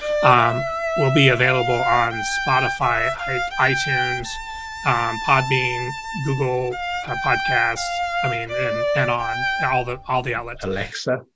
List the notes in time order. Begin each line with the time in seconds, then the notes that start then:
0.00 D5
0.37 E5
1.42 F5
2.10 G5
2.81 E5
3.18 F5
3.50 G5
4.23 A5
6.72 F5
7.07 G5
7.76 F5
8.48 D5
9.18 G5